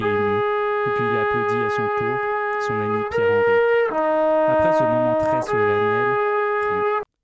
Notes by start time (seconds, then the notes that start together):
0.00 G#4
3.11 A#4
3.90 D#4
5.47 G#4